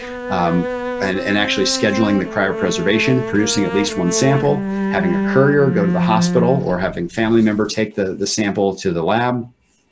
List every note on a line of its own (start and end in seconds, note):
0.00 1.11 B3
1.13 2.24 C4
2.24 3.35 A3
3.36 3.88 A#3
3.88 4.44 A3
4.46 5.57 G3
5.57 6.68 F3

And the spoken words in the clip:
um, and, and, actually scheduling the cryopreservation, producing at least one sample, having a courier go to the hospital or having family member take the, the sample to the lab.